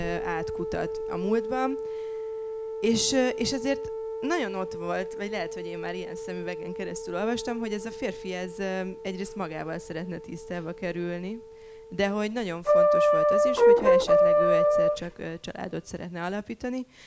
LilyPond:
\new Staff \with { instrumentName = "horn" } { \time 4/4 \tempo 4 = 128 a'1~ | a'1~ | a'1~ | a'1~ |
a'1~ | a'1~ | a'2. d''4~ | d''4 ais'8 c''8 d''2 | }